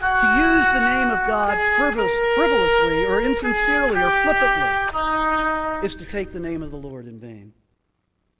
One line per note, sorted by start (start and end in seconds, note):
0.00 1.47 F#4
1.47 1.96 G#4
1.96 3.42 A#4
3.42 3.92 G#4
3.93 4.92 G4
4.92 5.90 D#4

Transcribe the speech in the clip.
To use the name of God frivolous, frivolously or insincerely or flippantly is to take the name of the Lord in vain.